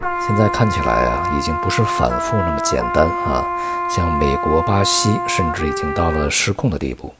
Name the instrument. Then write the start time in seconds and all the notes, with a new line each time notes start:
trombone
0.01 F4
2.09 E4
2.80 F4
5.58 G4